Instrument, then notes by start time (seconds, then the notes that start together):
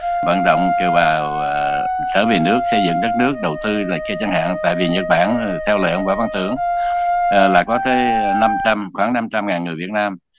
flute
0.00 F5
1.10 F#5
2.19 F5
3.29 D#5
6.55 F5
7.65 G5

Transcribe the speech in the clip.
vận động kiều bào uh, trở về nước xây dựng đất nước đầu tư là kia chẳng hạn. Tại vì nhật bản ờ, theo lời ông võ văn thưởng uh, là có tới 500 khoảng 500 ngàn người Việt Nam.